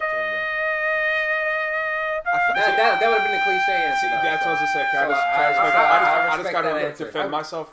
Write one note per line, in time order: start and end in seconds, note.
0.00 2.23 D#5
2.25 2.54 F5
2.54 5.09 G5
5.09 6.36 F5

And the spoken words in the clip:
Tim Duncan. I fe- That, see- that, that would have been a cliche answer. See, though, that's so. what I was gonna say. Can So I just, I, I- I- I, I just, just gotta defend I- myself